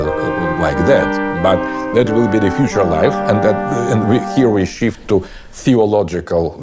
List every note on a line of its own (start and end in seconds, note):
0.00 0.34 D#3
0.00 2.05 G4
0.00 0.70 C5
0.07 0.72 D#4
0.36 0.70 F3
0.70 1.37 G3
0.70 1.38 D4
0.70 1.36 A#4
1.36 2.01 C3
1.36 2.05 D#4
1.36 2.03 C5
2.01 2.69 D3
2.01 2.35 D4
2.01 2.71 F#4
2.01 2.71 A4
2.35 2.69 C4
2.69 4.71 G3
2.69 4.76 A#3
2.69 4.73 D4
2.69 4.73 G4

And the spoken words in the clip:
uh, like that, but that will be the future life, and that and we, here we shift to theological